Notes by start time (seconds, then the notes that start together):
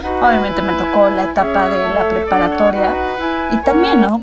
0.00 D#4 F#4 B4 F#5
0.45 E4 G#5
1.34 C#4 G#4 C#5 E5
1.80 A3 A4
2.26 D4 D5 F#5
2.50 C#5
2.72 D#4 F#4 B4
3.17 E4 G#5
3.62 A#3 C#4 C#5 F#5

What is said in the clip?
obviamente me tocó la etapa de la preparatoria y también, ¿no?